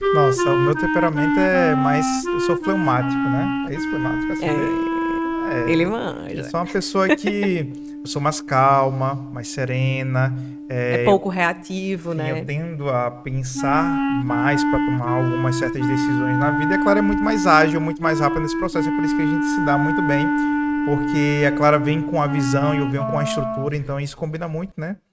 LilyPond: \new Staff \with { instrumentName = "clarinet" } { \time 4/4 \tempo 4 = 81 g'8 f'8 dis'8 d'8 c'4 f'8 dis'8 | cis'4 dis'4 e'2 | d'1~ | d'1~ |
d'2~ d'16 cis'4 d'8.~ | d'16 e'4 d'2~ d'8.~ | d'16 e'4 d'2~ d'8.~ | d'2 cis'4 a4 | }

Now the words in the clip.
Nossa, o meu temperamento é mais. Eu sou fleumático, né? É isso, fleumático? Assim, é... é... Ele manja. Eu sou uma pessoa que. eu sou mais calma, mais serena. É, é pouco reativo, né? Eu tendo a pensar mais para tomar algumas certas decisões na vida. E a Clara é muito mais ágil, muito mais rápida nesse processo. É por isso que a gente se dá muito bem. Porque a Clara vem com a visão e eu venho com a estrutura, então isso combina muito, né?